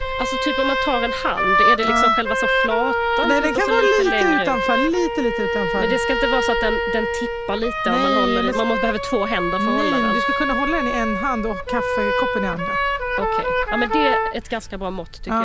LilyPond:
\new Staff \with { instrumentName = "oboe" } { \time 4/4 \tempo 4 = 134 c''2. d''4 | e''4 c''4 ais'2 | c''4 g'4 c''4 ais'4~ | ais'1~ |
ais'4 dis''2 c''4 | cis''1~ | cis''2 b'2 | cis''4 b'8 a'8 b'8 gis'8 a'4 | }